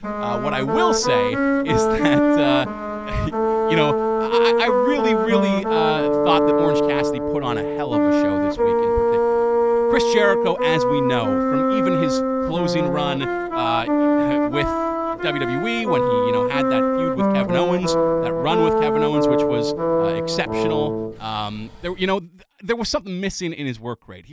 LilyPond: \new Staff \with { instrumentName = "bassoon" } { \time 4/4 \tempo 4 = 91 gis4 a8 b8 cis'8 a8 d'4 | gis4 a4. ais8 b8 a8 | g8 a8 d2. | d'4 ais2. |
b4 c'2 f4 | f'8 e'8 d'4 e'4 f'4 | b4 c'4 g8 f8 e4 | a4 d4 e4 a,4 | }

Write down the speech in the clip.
Uh, what I will say is that uh, you know, I, I really, really uh, thought that Orange Cassidy put on a hell of a show this week in particular. Chris Jericho, as we know from even his closing run uh, with WWE when he, you know, had that feud with Kevin Owens, that run with Kevin Owens, which was uh, exceptional. Um, there, you know, th- there was something missing in his work rate.